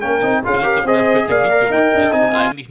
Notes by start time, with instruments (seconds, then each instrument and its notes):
0.00 tuba A#3, trombone C#4, horn A#4, trumpet G5
0.22 tuba C4, trombone D#4
0.43 tuba C#4, trombone F4, horn G#4, trumpet F5
0.62 trombone G4, horn A#4
0.84 tuba C4, trombone G#4, horn C5, trumpet D#5
1.28 tuba A#3, horn D5, trumpet F5
1.49 trombone A#4
1.68 tuba D#4, horn D#5, trumpet G5
1.94 tuba D4
2.11 tuba C4, trombone D#4, trumpet G#5
2.33 trombone F4